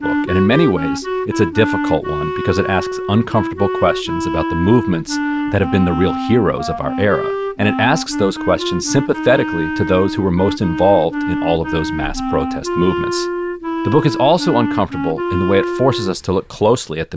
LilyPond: \new Staff \with { instrumentName = "clarinet" } { \time 4/4 \tempo 4 = 119 d'8 fis'8 g'8 cis'8 fis'8 e'8 d'4 | fis'2~ fis'8 e'8 fis'4 | e'2 d'4 c'4~ | c'4 ais8 c'8 g'4 c'4 |
d'8 dis'8 f'8 d'8 dis'2~ | dis'8 d'8 dis'4 d'4 dis'4 | c'4 f'2 e'4~ | e'8 d'4 cis'8 f'2 | }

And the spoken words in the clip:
book. And in many ways, it's a difficult one because it asks uncomfortable questions about the movements that have been the real heroes of our era. And it asks those questions sympathetically to those who were most involved in all of those mass protest movements. The book is also uncomfortable in the way it forces us to look closely at the